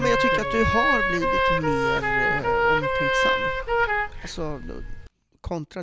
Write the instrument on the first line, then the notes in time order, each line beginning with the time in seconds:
oboe
0.00 C5
0.40 C#5
1.20 C5
1.62 A#4
2.01 G#4
2.43 A#4
2.81 C5
3.67 A#4
3.87 G#4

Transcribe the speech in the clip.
men jag tycker att du har blivit mer eh, omtänksam. Alltså, kontra